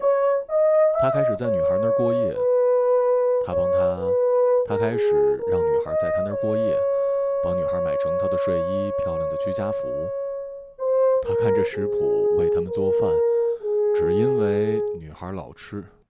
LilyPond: \new Staff \with { instrumentName = "horn" } { \time 4/4 \tempo 4 = 128 cis''4 dis''4 e''8 dis''8 cis''4~ | cis''4 b'2~ b'8 cis''8~ | cis''8 b'4. ais'8 gis'4 ais'8~ | ais'8 dis''4 cis''2~ cis''8~ |
cis''1~ | cis''2. c''4 | ais'4 gis'2 ais'4~ | ais'4 gis'2. | }